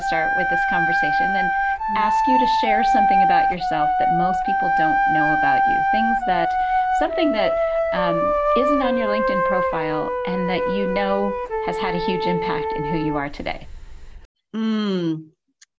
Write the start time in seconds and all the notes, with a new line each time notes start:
0.00 G5
1.78 A5
2.65 G5
3.57 F#5
4.43 G5
6.19 F#5
7.08 E5
7.96 D5
8.82 C5
9.71 B4
11.49 A4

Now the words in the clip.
start with this conversation and mm-hmm. ask you to share something about yourself that most people don't know about you. Things that, something that um, not on your LinkedIn profile and that you know has had a huge impact in who you are today. Mm.